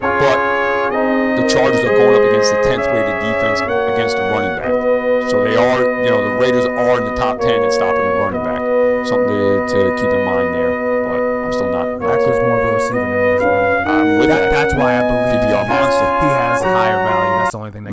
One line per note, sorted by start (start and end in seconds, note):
0.00 0.91 C#4
0.00 0.93 F4
0.00 1.35 G#4
0.00 0.90 C#5
0.90 1.83 C4
0.90 1.85 D#4
0.90 2.74 D#5
1.40 1.85 A#4
1.84 2.73 G#3
1.84 3.69 G#4
1.84 2.75 C5
2.73 3.66 C#4
2.73 4.59 C#5
2.73 3.68 E5
3.66 4.58 A#3
3.66 15.68 F#4
3.66 4.60 F#5
4.60 7.37 B3
4.60 7.37 B4
4.60 7.39 D#5
7.37 8.29 A#3
7.37 8.31 C#5
7.37 8.30 C#5
8.30 12.00 B3
8.30 11.99 B4
8.30 12.00 D#5
12.00 12.92 A#3
12.00 12.92 C#5
12.00 12.89 C#5
12.89 13.39 B3
12.89 13.81 B4
12.89 13.38 D#5
13.39 13.84 C#4
13.39 13.85 F5
13.84 14.29 D#4
13.84 14.76 A#4
13.84 14.77 F#5
14.29 14.74 C#4
14.74 15.67 B3
14.74 15.68 D#5
14.74 16.62 G#5
15.68 16.62 C#4
15.68 16.60 F4
15.68 17.50 C#5
16.62 17.50 F#3
16.62 17.07 F#4
16.62 17.50 A#5
17.07 17.50 F4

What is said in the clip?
but the Chargers are going up against the 10th rated defense against the running back. So they are, you know, the Raiders are in the top 10 at stopping the running back. Something to, to keep in mind there. But I'm still not. not Ekeler's more of a receiver than he is a running back. I'm with that. That's why I believe PPR he has, monster. he has higher value. That's the only thing that.